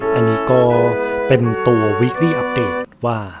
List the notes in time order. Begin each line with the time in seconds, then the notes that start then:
0.00 A3 C#4 E4 A4
0.69 G#3 B3 B4
1.42 F#3 F#4 A4 C#5
2.13 B3 B4 D5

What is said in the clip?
อันนี้ก็ เป็นตัว weekly update ว่า